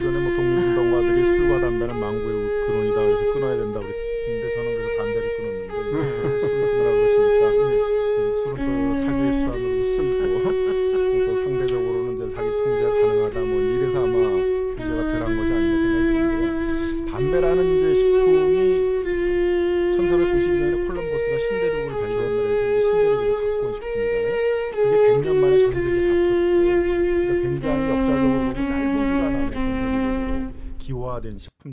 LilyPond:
\new Staff \with { instrumentName = "viola" } { \time 4/4 \tempo 4 = 63 f'2 gis'2 | ais'2 gis'2~ | gis'4 cis'4 fis'2~ | fis'4 gis'4 fis'4. dis'8 |
e'2 fis'2 | f'2 ais'4 gis'4~ | gis'4 ais'4 gis'8 fis'8 f'4~ | f'4 c'4 cis'4 c'4 | }